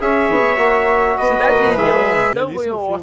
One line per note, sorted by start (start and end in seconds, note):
0.00 0.29 C#4
0.00 0.56 G#4
0.00 1.17 C#5
0.00 1.17 E5
0.29 0.57 B3
0.56 1.15 A#3
0.56 1.74 F#4
1.17 1.47 B3
1.17 2.33 B4
1.17 1.76 D#5
1.47 1.76 A#3
1.76 2.33 G#3
1.76 2.33 G#4
1.76 2.33 E5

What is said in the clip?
filme. Cidade de Bom, Deus não ganhou filme.